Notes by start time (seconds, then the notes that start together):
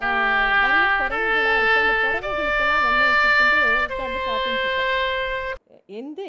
0.01 G4
1.10 A4
2.22 D5
3.89 C5